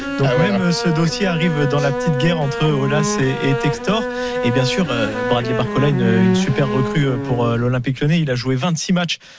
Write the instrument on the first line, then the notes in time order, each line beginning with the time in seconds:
cello
0.00 C#4
0.25 B3
0.50 A#3
1.08 B3
2.42 A#3
2.69 G#3
3.23 A#3
3.77 B3
4.86 C#4
5.12 B3
5.42 A3
5.65 G#3
5.91 F#3
6.47 G#3
7.02 C#3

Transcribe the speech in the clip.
donc Ah, voilà. même ce dossier arrive dans la petite guerre entre Aulas et, et Textor et bien sûr euh, Bradley Barcola une, une super recrue pour euh, l'Olympique Lyonnais il a joué 26 matchs